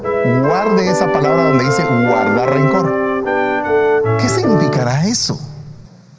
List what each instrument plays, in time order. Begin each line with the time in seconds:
0.00 tuba G#3, trombone E4, horn B4, trumpet E5
0.43 tuba A3, horn A4, trumpet C5
0.83 tuba B3, trombone D4, horn G4, trumpet D5
1.22 tuba C4, trombone C4, trumpet E5
1.63 tuba A3, horn A4, trumpet F5
2.02 tuba B3, trombone D4, horn G4
2.41 trombone C4, tuba C4, trumpet E5
2.84 trumpet D5
3.24 tuba B3, trombone D4, trumpet G5
3.63 tuba A3, horn A4, trumpet F#5
4.02 tuba A2, trombone C#4, trumpet E5
4.24 horn G4
4.42 tuba D3, trombone A3, horn F#4, trumpet D5